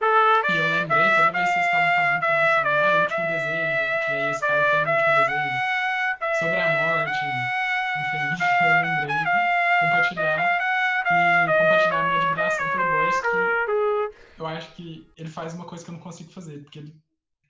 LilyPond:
\new Staff \with { instrumentName = "trumpet" } { \time 4/4 \tempo 4 = 136 a'4 d''4 e''4 f''4~ | f''4 e''4 d''4 e''4~ | e''2 d''4 e''4 | fis''2 e''2 |
fis''2. f''4 | fis''8 gis''8 f''2 dis''8 f''8 | fis''4 f''4 dis''4 cis''4 | dis''8 cis''8 c''4 ais'4 gis'4 | }